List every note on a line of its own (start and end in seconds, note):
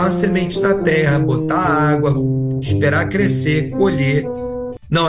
0.00 0.53 F3
0.54 0.80 G3
0.80 1.06 F3
1.07 1.60 D#3
1.64 2.12 D3
2.12 2.65 C3
2.67 3.18 G2
3.18 3.71 C3
3.71 4.22 C4
4.22 4.75 B3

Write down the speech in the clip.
uma semente na terra, botar água, esperar crescer, colher. Não,